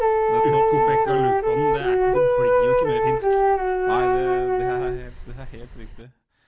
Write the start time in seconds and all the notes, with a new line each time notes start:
0.00 A4
1.05 G4
1.42 A4
1.80 F#4
2.14 B4
2.84 A4
3.21 G4
3.56 F#4